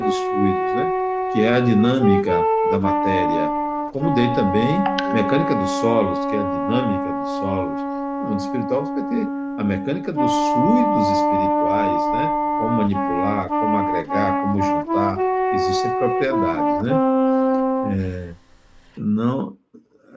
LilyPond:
\new Staff \with { instrumentName = "saxophone" } { \time 4/4 \tempo 4 = 107 fis'2.~ fis'8 g'8 | a'4 d'2 cis'4~ | cis'1~ | cis'1~ |
cis'2 d'2~ | d'2. cis'4 | d'4 cis'4 d'8 e'8 fis'4~ | fis'4 e'8 d'8 c'2 | }